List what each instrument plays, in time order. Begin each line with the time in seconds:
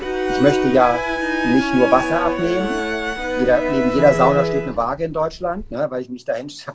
0.00 cello D#4, viola F#4, violin B4 F#5
0.78 viola E4, cello E4, violin G#5
1.19 cello D#4
1.58 cello C#4, violin C#5
2.00 cello B3
2.35 cello A3, violin F#5
3.15 cello B3, viola D#4, violin B4
3.55 violin E5
3.93 cello E3, viola G#4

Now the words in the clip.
Ich möchte ja nicht nur Wasser abnehmen. Jeder, neben jeder Sauna steht eine Waage in Deutschland, ne, weil ich mich dahin auf